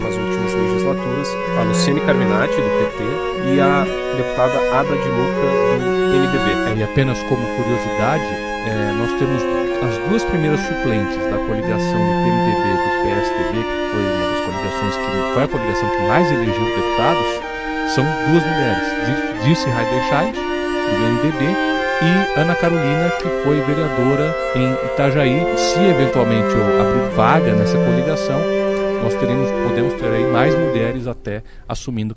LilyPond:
<<
  \new Staff \with { instrumentName = "violin" } { \time 4/4 \tempo 4 = 62 cis''1 | dis''4 cis''4 fis''4 gis''4~ | gis''2 g''2 | a''2 ais''2 |
a''4 ais''4 g''2 | a''4 ais''4 g''4. f''8 | e''2 f''4 e''4 | d''2. c''4 | }
  \new Staff \with { instrumentName = "violin" } { \time 4/4 ais'4 b'4 ais'8 b'8 cis''4~ | cis''8 b'8 ais'8 b'8 cis''4 c''4~ | c''4 cis''2 c''4~ | c''2 d''4 e''4 |
c''4 d''4 ais'2 | c''4 d''4 c''4 b'4 | c''1~ | c''2 b'4 g'4 | }
  \new Staff \with { instrumentName = "viola" } { \time 4/4 fis'4 gis'2 fis'4~ | fis'8 b'8. fis'16 gis'8 fis'8 e'8 dis'4~ | dis'4 f'2 e'4 | f'2. g'4 |
f'2 dis'2~ | dis'4 f'4 g'2~ | g'2 f'4 g'4 | a'4 g'4. f'8 e'4 | }
  \new Staff \with { instrumentName = "cello" } { \time 4/4 fis4. f8 fis8 gis8 ais8 fis8 | b4 fis2 gis4~ | gis4 cis'8 c'8 ais8. g16 c'4 | f4 f'8 e'8 d'4 c'4 |
f'4 ais4 dis'4 d'4 | c'4 d'4 dis'8 f'8 g'4 | c'4 ais4 a4 g4 | f4 g2 c4 | }
>>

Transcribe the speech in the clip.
nas últimas legislaturas, a Luciane Carminati, do PT, e a deputada Ada de Luca, do MDB. É, e apenas como curiosidade, é, nós temos as duas primeiras suplentes da coligação do PMDB e do PSDB, que foi uma das coligações que foi a coligação que mais elegeu deputados, são duas mulheres, Dirce Heiderscheid, do MDB, e Ana Carolina, que foi vereadora em Itajaí. Se eventualmente abrir vaga nessa coligação, nós teremos, podemos ter aí mais mulheres até assumindo